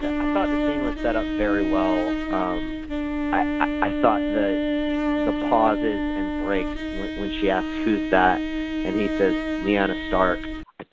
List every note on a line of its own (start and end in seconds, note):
0.00 0.96 D4
0.96 2.88 D#4
2.88 6.75 D4
6.75 10.62 D#4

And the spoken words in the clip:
that, I thought the scene was set up very well. Um, I, I, I thought the the pauses and breaks when, when she asks who's that, and he says Lyanna Stark. I